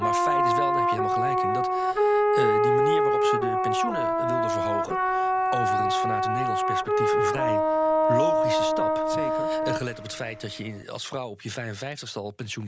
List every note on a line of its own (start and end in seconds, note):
0.00 0.97 F4
0.97 1.95 F#4
1.95 3.41 G#4
3.41 3.89 F#4
3.89 4.88 E4
4.89 6.85 F#4
6.86 7.35 G#4
7.37 9.83 D#4